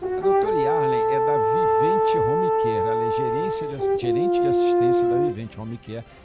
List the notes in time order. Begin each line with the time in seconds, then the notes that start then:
0.02 F#4
0.21 G4
0.44 A4
3.78 G4
4.02 F4